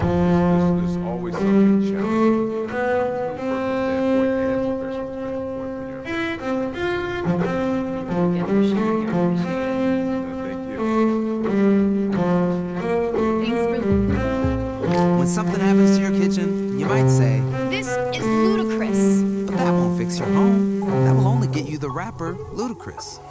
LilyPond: \new Staff \with { instrumentName = "double bass" } { \time 4/4 \tempo 4 = 89 f2 g4 a4 | b4 c'2.~ | c'4 e'8 c'8 f'8. f16 c'4 | f8 g8 a8 f8 c'2 |
a4 g4 f4 ais8 a8 | ais8 g8 c'4 f4 g4~ | g4 c4 c'8 b8 a4 | g4 f4 g4 c4 | }